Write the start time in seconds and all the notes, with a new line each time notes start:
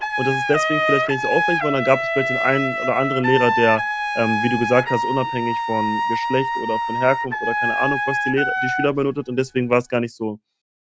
0.00 G#5
0.53 D#5
1.09 G#5
1.60 E5
3.23 A5
3.77 G#5
4.86 A#5
7.30 G#5
8.36 F#5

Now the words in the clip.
Und dass es deswegen vielleicht gar nicht so auffällig war. Und dann gab es vielleicht den einen oder anderen Lehrer, der, ähm, wie du gesagt hast, unabhängig von Geschlecht oder von Herkunft oder keine Ahnung, was die Lehrer die Schüler benotet und deswegen war es gar nicht so